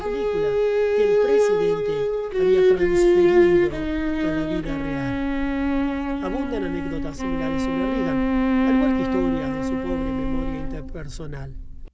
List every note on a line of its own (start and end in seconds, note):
0.00 2.31 G#4
2.32 2.77 F#4
2.77 3.70 F4
3.71 4.63 D#4
4.64 7.17 C#4
7.17 10.86 C4